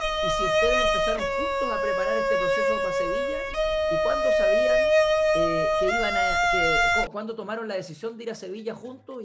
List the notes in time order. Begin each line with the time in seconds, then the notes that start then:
0.00 D#5
1.18 C#5
3.53 D#5
5.88 F5